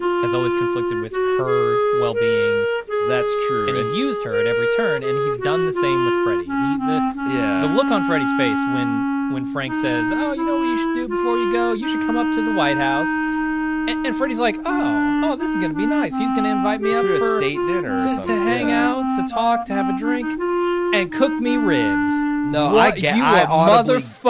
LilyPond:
\new Staff \with { instrumentName = "clarinet" } { \time 4/4 \tempo 4 = 84 f'4. fis'8 gis'4 ais'4 | gis'2 ais'4 gis'8 fis'8 | f'4 cis'8 c'8 cis'2~ | cis'4. dis'4 e'4 f'8~ |
f'8 dis'2.~ dis'8~ | dis'8 d'4 dis'8 d'8 c'4 g'8~ | g'8 f'8 c'8 f'8 d'8 c'8 ais8 c'8 | d'16 dis'16 f'4 dis'8 d'2 | }